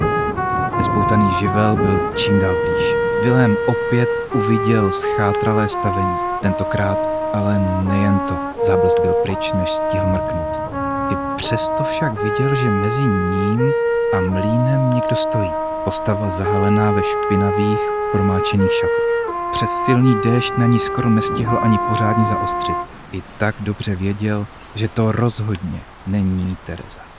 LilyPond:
\new Staff \with { instrumentName = "trombone" } { \time 4/4 \tempo 4 = 84 gis'8 fis'8 f'4 fis'8 gis'8 ais'4~ | ais'2 g'4 gis'4 | f'4 dis'2 cis'4 | ais4 dis'2 cis'4 |
dis'4 gis'2 ais'4 | dis'2. gis'4~ | gis'2 ais'4 f'4 | g'2 f'2 | }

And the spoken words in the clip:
Nespoutaný živel byl čím dál blíž. Vilém opět uviděl schátralé stavení. Tentokrát ale nejen to. Záblesk byl pryč, než stihl mrknout. I přesto však viděl, že mezi ním a mlínem někdo stojí. Postava zahalená ve špinavých, promáčených šatech. Přes silný déšť na ní skoro nestihl ani pořádně zaostřit. I tak dobře věděl, že to rozhodně není Tereza.